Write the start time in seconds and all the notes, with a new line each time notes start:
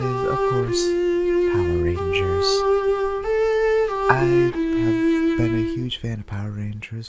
0.00 G4
0.67 F4
1.95 G4
3.23 A4
3.88 G4
4.18 F4
4.54 E4